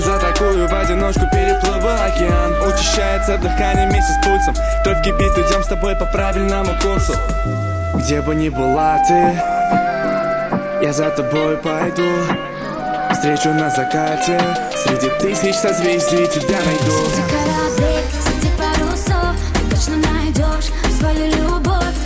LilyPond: \new Staff \with { instrumentName = "flute" } { \time 4/4 \tempo 4 = 106 d''4 e''4 fis''4 e''4 | d''4 e''4 fis''4 g''4 | e''4 d''4 e''2~ | e''2. f''8 g''8~ |
g''8 f''4 e''4 d''4.~ | d''8 cis''2 fis''4.~ | fis''2 d''4 e''4 | d''4 c''2 b'4 | }